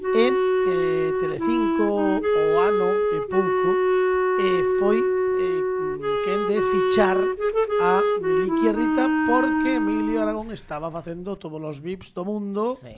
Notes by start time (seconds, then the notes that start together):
0.00 F#4
1.36 E4
1.93 D#4
2.20 G#4
3.28 F#4
5.99 G#4
6.52 F#4
7.37 G#4
7.52 A4
7.67 G#4
8.20 F#4
8.46 E4
8.72 D#4